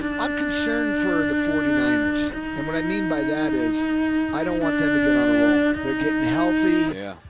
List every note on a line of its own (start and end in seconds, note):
0.00 2.31 D4
2.32 4.62 D#4
4.62 5.74 D4
5.74 6.90 D#4